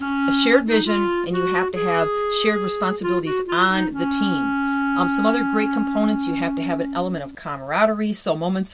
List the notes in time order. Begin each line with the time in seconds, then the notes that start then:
0.00 C#4
0.66 D#4
0.85 F4
1.30 F#4
1.72 G#4
3.00 F4
3.23 F#4
3.45 F4
3.69 D#4
3.90 C#4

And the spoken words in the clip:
a shared vision and you have to have shared responsibilities on the team. Um, some other great components you have to have an element of camaraderie, so moments